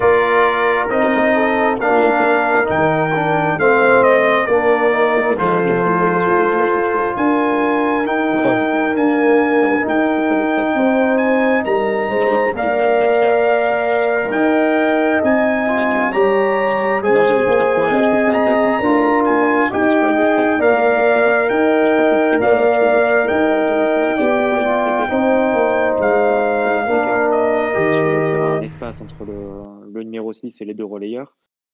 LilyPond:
<<
  \new Staff \with { instrumentName = "trumpet" } { \time 4/4 \tempo 4 = 67 d''4 dis''4 f''4 g''4 | f''8 dis''8 d''4 c''2 | gis''4 g''4 gis''4 g''4~ | g''8 gis''8 ais''4 f''2 |
g''4 gis''4 ais''4 gis''4~ | gis''8 ais''4 gis''8 g''4 f''4 | g''4 f''4 g''2~ | g''4 f''4. dis''4. | }
  \new Staff \with { instrumentName = "horn" } { \time 4/4 ais'4. a'8 ais'2 | c''4 ais'4 a'2 | ais'1 | c''4 ais'8 c''8 d''2 |
dis''2 cis''4 c''4 | dis''4 ais'4 dis''4 d''4 | dis''4 d''4 dis''4 d''4 | c''2 ais'2 | }
  \new Staff \with { instrumentName = "trombone" } { \time 4/4 f'4 dis'4 d'4 dis'8 d'8 | c'4 d'8 dis'8 f'2~ | f'4 dis'4 ais4 dis'4~ | dis'2 ais'2~ |
ais'4 dis'8 f'8 g'4 gis'4~ | gis'4 f'4 g'8 gis'8 ais'4~ | ais'2. g'8 f'8 | dis'2 d'4 g'4 | }
  \new Staff \with { instrumentName = "tuba" } { \time 4/4 ais4 c'4 ais4 dis4 | a4 ais4 f4 f'4 | d'4 dis'4 d'4 dis'4 | c'4 g8 gis8 ais2 |
dis'4 c'4 g4 gis8 ais8 | c'4 d'4 dis'4 ais4 | dis'4 ais4 dis'4 b4 | c'8 ais8 gis4 ais4 dis4 | }
>>